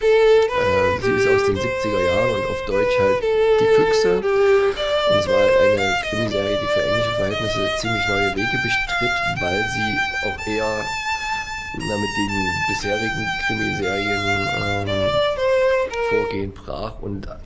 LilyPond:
\new Staff \with { instrumentName = "violin" } { \time 4/4 \tempo 4 = 117 a'4 b'4 g'4 c''4~ | c''4~ c''16 b'4 a'4.~ a'16~ | a'16 g'4 d''4 c''4 f''8 dis''16~ | dis''16 d''2 dis''4 f''8.~ |
f''16 g''4 f''4 g''4.~ g''16~ | g''16 a''2~ a''8. ais''4 | a''4 g''2 f''4~ | f''4 d''4 c''4 ais'4 | }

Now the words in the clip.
Äh, sie ist aus den 70er Jahren und auf Deutsch halt die Füchse. Und es war halt eine Krimiserie, die für englische Verhältnisse ziemlich neue Wege bestritt, weil sie auch eher na, mit den bisherigen Krimiserien ähm, Vorgehen brach und